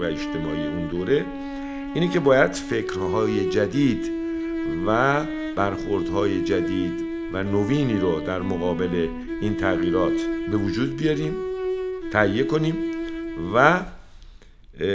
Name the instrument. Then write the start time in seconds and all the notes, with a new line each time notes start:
viola
0.00 D4
0.96 C#4
2.78 F#4
3.71 E4
5.10 D#4
5.56 E4
7.43 D4
8.36 B3
9.27 E4
11.11 F#4
12.01 E4